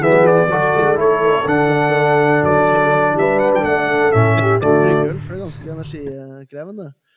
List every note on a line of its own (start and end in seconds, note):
0.00 0.47 E3
0.00 0.50 B3
0.00 0.48 G#4
0.00 0.26 E5
0.26 0.98 D5
0.47 0.71 F#3
0.47 0.95 F#4
0.47 3.16 A4
0.76 0.96 G#3
0.95 1.45 A3
0.95 1.43 E4
0.95 1.47 C#5
1.45 2.42 D3
1.45 4.12 D4
1.45 2.44 F#5
2.42 3.14 F#3
2.42 3.17 D5
3.14 3.63 G3
3.14 3.65 B4
3.14 3.39 E5
3.39 3.51 F#5
3.54 3.64 G5
3.63 4.11 A3
3.63 4.37 A4
3.63 4.11 F#5
4.11 4.62 A2
4.11 4.60 C#4
4.11 4.60 E5
4.41 4.64 G4
4.60 5.10 D3
4.60 5.08 A3
4.60 5.12 F#4
4.60 5.08 D5